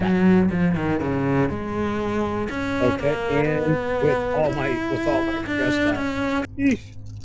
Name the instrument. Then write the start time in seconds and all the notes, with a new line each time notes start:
cello
0.00 F#3
0.50 F3
0.75 D#3
1.00 C#3
1.49 G#3
2.49 C#4
2.99 A#3
3.45 B3
4.45 E4
5.46 D4
5.95 C#4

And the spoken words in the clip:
that. Okay, and with all my with all my stress die. Eesh.